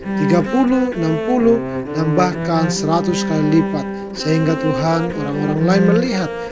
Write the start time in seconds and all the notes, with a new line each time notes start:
0.04 G3
0.45 C4
0.68 B3
0.93 A3
1.40 C3
1.85 D3
2.34 E3
2.53 F3
2.75 G3
4.19 C4
4.86 A#3
5.12 G#3
5.33 G3
5.59 F3
6.06 A#3